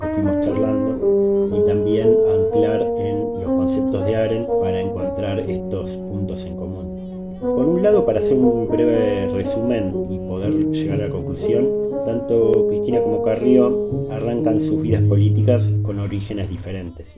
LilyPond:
\new Staff \with { instrumentName = "tuba" } { \time 4/4 \tempo 4 = 121 dis'8 d'8 c'4 g4 gis4 | a4 ais2 c'4 | cis'4 ais4 cis'4 fis4~ | fis2. b4 |
ais8 gis8 ais8 dis'8 b4 cis'4 | fis4 dis4 cis4 gis4 | cis'4 gis4 ais4 gis4 | cis4 dis4 gis,2 | }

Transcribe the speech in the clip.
que fuimos charlando y también anclar en los conceptos de Arendt para encontrar estos puntos en común. Por un lado, para hacer un breve resumen y poder llegar a la conclusión, tanto Cristina como Carrió arrancan sus vidas políticas con orígenes diferentes.